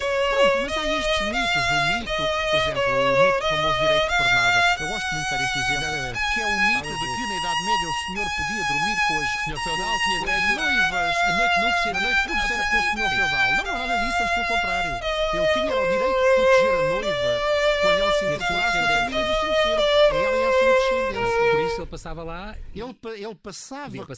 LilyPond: \new Staff \with { instrumentName = "violin" } { \time 4/4 \tempo 4 = 88 cis''4 dis''4 f''4 dis''4 | cis''4 dis''4 f''4 fis''4~ | fis''4 gis''4 ais''2 | gis''2 ais''4 gis''8 fis''8 |
f''4. g''8 gis''4 g''4 | f''2 dis''4 c''4~ | c''4 d''2 f''4 | dis''4 d''8 c''4. ais'4 | }